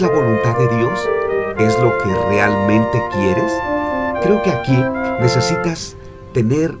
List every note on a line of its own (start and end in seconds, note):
0.00 0.52 A3
0.00 1.04 F4
0.00 0.53 C5
0.00 0.52 D#5
0.52 1.03 A#3
0.52 1.55 A#4
0.52 1.28 D5
1.03 1.29 A3
1.03 1.56 G4
1.28 1.55 G3
1.28 1.54 D#5
1.55 2.07 A3
1.55 4.66 F4
1.55 2.07 C5
1.55 2.08 F5
2.08 3.12 A#3
2.08 3.11 D5
2.08 3.11 A#5
3.11 3.34 F4
3.11 3.63 C5
3.11 4.14 A5
3.34 3.60 E4
3.63 3.90 D4
3.63 4.67 D5
3.90 4.16 C4
4.14 4.67 A#3
4.14 4.92 G5
4.67 5.18 C4
4.67 5.19 E4
4.67 5.70 C5
4.93 5.70 F5
5.19 5.71 F3
5.19 5.71 A4